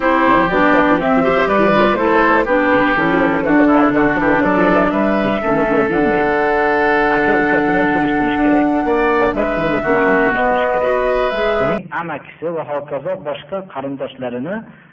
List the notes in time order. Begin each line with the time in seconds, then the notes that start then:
0.00 C4 E4 G4 C5
0.49 B3 D4 D5
0.99 C4 E5
1.22 G4 C5
1.47 G3 B4 D5
1.72 F4
1.95 A3 E4 A4 C5
2.44 B3 D4 G4 B4
2.95 C#4 E4 A4
3.44 D4 F#4
3.66 E4
3.92 D3 F#4
4.18 E3 G4
4.42 F#3 A4 D5
4.90 G3 B4 E5
5.41 A3 C#4 A4
5.90 D3 D4 F#5
8.37 D4
8.84 A#3 D5
9.33 G#3 B4 E5
9.82 A#3 C#4 F#4
10.32 B3 D#5
10.81 F#4 B4
11.30 G#3 G#4 E5